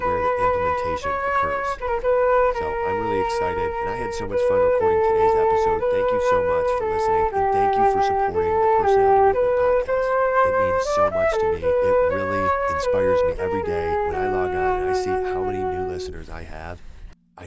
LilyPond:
\new Staff \with { instrumentName = "flute" } { \time 4/4 \tempo 4 = 119 b'2 cis''4. b'16 ais'16 | b'4 ais'2.~ | ais'8 b'4 a'2 b'8~ | b'4. a'4 g'4.~ |
g'8 a'4 g'4 b'4 c''8~ | c''4. d''8 e''8 a'8 b'4 | cis''4. b'4 ais'8 gis'4 | fis'1 | }